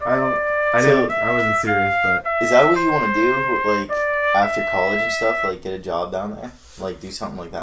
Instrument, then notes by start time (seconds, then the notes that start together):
trumpet
0.00 D5
1.08 E5
1.66 F5
2.24 E5
2.75 C5
3.89 D5
4.42 E5